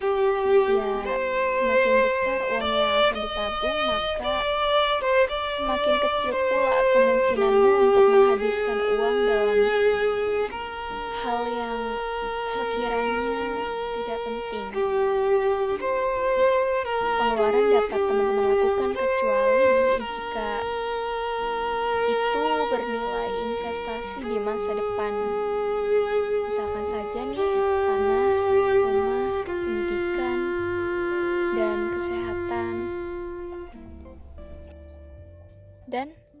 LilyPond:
\new Staff \with { instrumentName = "violin" } { \time 4/4 \tempo 4 = 57 g'4 c''4. d''8 dis''4 | d''8. c''16 d''4 c''4 g'4 | gis'2 ais'2~ | ais'2 g'4 c''4 |
ais'8 gis'8 g'4 c''4 ais'4~ | ais'2. gis'4~ | gis'2 g'2 | f'1 | }